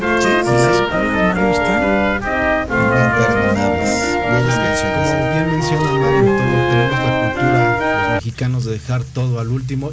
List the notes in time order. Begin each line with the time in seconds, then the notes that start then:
0.00 A3 F4 C5 F5
0.23 D#5
0.44 A#3 A#4 D5
0.89 C4 D#4 D#5
1.12 A4
1.31 D4 A#4 F5
1.39 A#3
1.60 G#3
1.79 G3 B4
2.20 C4 D#4 G4 D#5
2.66 A3 C4 F4 F5
2.91 D#5
3.12 A#3 D5
3.34 C4 D#5
3.54 D4 A#4 F5
3.76 C4 D#4
4.00 D4 F4
4.21 A#3 D4
4.45 D#4 G5
5.46 A#5
5.57 D#3 F4
5.77 G4 D#5
5.99 A#3 C#5
6.14 G3
6.25 C5 G#5
6.42 G#3 F4
6.68 A#3
6.89 C4 D#4 G5
7.34 D4 F4 F5
7.57 A#4
7.76 D#4 G5
8.02 D4